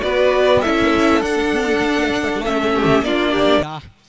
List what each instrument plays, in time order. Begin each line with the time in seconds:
0.00 cello B3, viola F#4, violin B4 D5
0.59 viola E4, violin A4 E5
0.65 cello C#4
1.21 cello D4, viola D4, violin F#5
2.44 cello A3, viola C#4, violin E5
2.74 violin G4
3.02 cello A#3, viola D4, violin F4 D5
3.32 violin G4